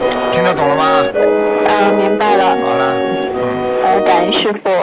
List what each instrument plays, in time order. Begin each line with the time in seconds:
0.00 horn B3, tuba B3, saxophone F#4, clarinet D#5
0.55 tuba A#3, horn C#4, clarinet C#5
1.11 tuba G#3, horn D#4, saxophone G#4, clarinet B4
2.20 tuba A#3, horn C#4, saxophone F#4, clarinet C#5
3.32 tuba B3, horn B3, clarinet D#5
3.87 tuba A#3, horn D#4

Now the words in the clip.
听得懂了吗？嗯，明白了。好了，嗯呃，感恩师傅。